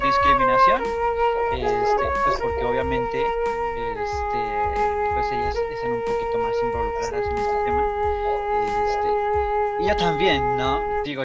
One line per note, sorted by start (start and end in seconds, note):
0.00 0.38 C#5
0.38 0.78 C5
0.78 1.57 A#4
1.61 1.97 G#4
1.97 2.37 C#5
2.39 3.95 A#4
3.95 5.53 G#4
5.54 7.11 A#4
7.11 11.06 G#4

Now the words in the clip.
discriminación este pues porque obviamente este pues ellas están un poquito más involucradas en este tema este y yo también no digo